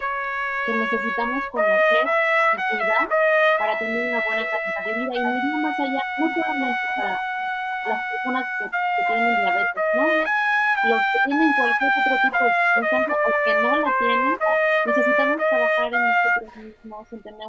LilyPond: \new Staff \with { instrumentName = "trumpet" } { \time 4/4 \tempo 4 = 117 cis''2. dis''4 | e''4 fis''8 e''8 dis''4 e''4~ | e''2 fis''2~ | fis''1~ |
fis''4 f''2 dis''4 | gis''4 g''4 gis''4 g''4 | f''4 dis''8 d''4. c''4 | dis''4 d''4 dis''4 f''4 | }